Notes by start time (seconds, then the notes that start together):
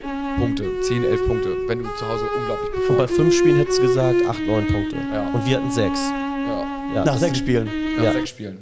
0.02 C#4
0.62 F#4
1.83 G#4
2.73 F#4
3.09 F4
3.66 F#4
4.00 F4
4.32 D#4
4.92 C#4
7.66 D#4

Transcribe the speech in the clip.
Punkte, zehn, elf Punkte, wenn du zu Hause unglaublich Und bei performst. fünf Spielen hättest du gesagt, acht, neun Punkte. Ja. Und wir hatten sechs. Ja, Ja, Nach sechs Spielen. nach Ja. sechs Spielen.